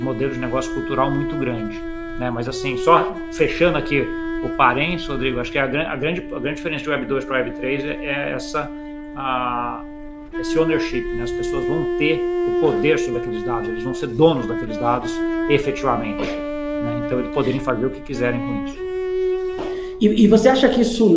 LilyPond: \new Staff \with { instrumentName = "viola" } { \time 4/4 \tempo 4 = 96 e'1 | fis'4 e'2.~ | e'4 d'2.~ | d'1~ |
d'8 e'4 f'2~ f'8~ | f'2. e'8 d'8 | e'4 d'2.~ | d'4 cis'4 fis'2 | }